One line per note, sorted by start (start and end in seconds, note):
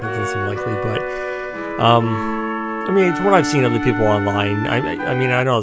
0.00 0.51 A#3
0.00 1.51 F#4
0.00 0.49 C#5
0.00 0.51 F#5
0.54 1.53 B3
0.54 1.98 B4
0.54 2.01 D5
1.51 2.00 G#3
1.51 2.99 E4
1.98 2.97 A3
1.98 4.93 A4
1.98 2.99 C#5
2.97 4.94 D4
2.97 5.42 D4
2.97 4.45 F#5
4.45 4.94 A5
4.95 5.42 B3
4.95 5.42 B4
4.95 5.42 G5